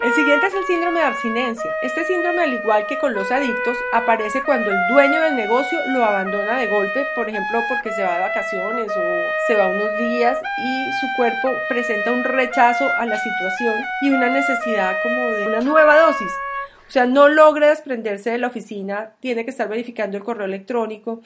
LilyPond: \new Staff \with { instrumentName = "trumpet" } { \time 4/4 \tempo 4 = 115 ais'4 cis''2 dis''4~ | dis''2 b'2 | cis''8 dis''8 f''4 fis''2 | dis''2 gis''4 e''4~ |
e''4 dis''2. | g''2 dis''2 | f''4 fis''4 gis''8 fis''8 f''4 | dis''2 cis''2 | }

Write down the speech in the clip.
El siguiente es el síndrome de abstinencia. Este síndrome, al igual que con los adictos, aparece cuando el dueño del negocio lo abandona de golpe, por ejemplo, porque se va de vacaciones o se va unos días y su cuerpo presenta un rechazo a la situación y una necesidad como de una nueva dosis. O sea, no logra desprenderse de la oficina, tiene que estar verificando el correo electrónico,